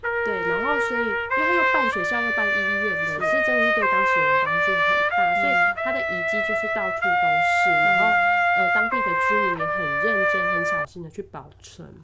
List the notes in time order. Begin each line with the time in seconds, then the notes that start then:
0.03 A#4
1.29 C5
1.92 D5
3.20 D#5
3.82 C5
4.46 D5
5.10 F5
5.76 E5
7.01 F5
8.91 C5
9.58 D5